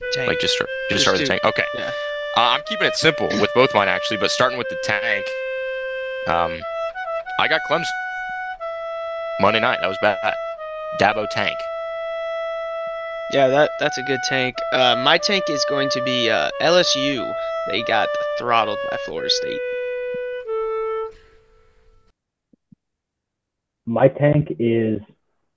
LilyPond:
\new Staff \with { instrumentName = "clarinet" } { \time 4/4 \tempo 4 = 91 b'4 c''4 d''2 | dis''8 d''2~ d''8 c''4~ | c''2 e''8 fis''16 e''16 fis''4~ | fis''4 e''2. |
dis''4 e''2.~ | e''4 fis''4 e''4 d''4~ | d''4 cis''8 d''8 e''4 d''4 | cis''4 b'2 a'4 | }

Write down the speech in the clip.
Tank. Like just start just Just start with the tank. Okay. yeah. Uh, I'm keeping it simple with both mine actually, but starting with the tank. Um, I got Clemson Monday night. That was bad. Dabo tank. Yeah, that that's a good tank. Uh, my tank is going to be uh, LSU. They got throttled by Florida State. My tank is